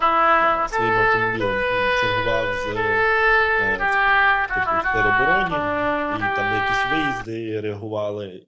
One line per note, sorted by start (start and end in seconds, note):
0.00 0.68 E4
0.71 1.39 A4
1.39 2.75 B4
2.75 3.78 A4
3.78 4.47 G4
4.49 4.66 F#4
4.66 4.83 E4
4.83 5.50 F#4
5.50 6.19 D4
6.19 7.23 G4